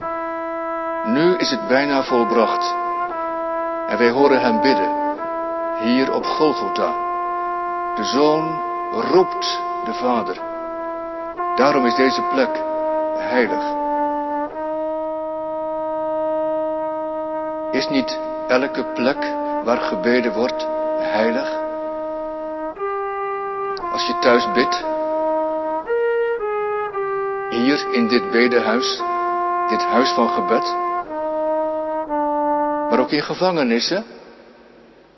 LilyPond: \new Staff \with { instrumentName = "trombone" } { \time 4/4 \tempo 4 = 58 e'2 f'4 e'4 | d'4 e'4 f'2~ | f'2 e'4 f'4 | dis'4 d'4 dis'2~ |
dis'2~ dis'8 d'8 dis'4~ | dis'2 g'4 f'4 | dis'4 ais'8 gis'8 g'2 | f'2 dis'4 d'4 | }